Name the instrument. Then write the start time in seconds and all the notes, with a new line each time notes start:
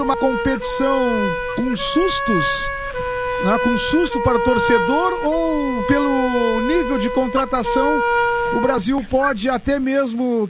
oboe
0.00 A#4
0.59 B4
1.76 C#5
2.94 B4
4.10 A#4
5.30 B4
7.64 A#4